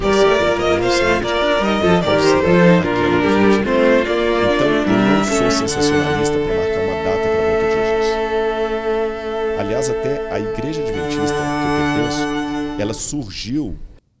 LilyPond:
<<
  \new Staff \with { instrumentName = "violin" } { \time 4/4 \tempo 4 = 148 d''4. dis''8 f''4 d''4 | dis''4 d''8 c''4. ais'4~ | ais'4 c''4 d''2 | e''2 fis''2 |
e''1~ | e''1~ | e''2. fis''4~ | fis''1 | }
  \new Staff \with { instrumentName = "violin" } { \time 4/4 ais'2 c''4 ais'4~ | ais'8 a'8 ais'4 a'4 f'4 | g'4 f'2. | ais'4 a'2.~ |
a'1~ | a'1~ | a'1~ | a'1 | }
  \new Staff \with { instrumentName = "viola" } { \time 4/4 g'4 f'2. | dis'8 f'8 g'4 f'8 dis'8 d'4~ | d'4 c'4 ais4 d'4~ | d'4 cis'4 d'2 |
cis'1~ | cis'1~ | cis'2. d'4~ | d'1 | }
  \new Staff \with { instrumentName = "cello" } { \time 4/4 g8 a8 ais4. a8 ais8 d'8 | g8 f8 dis4 f4 ais,4 | g4 a4 ais4. a8 | g4 a4 d2 |
a1~ | a1~ | a2. d4~ | d1 | }
>>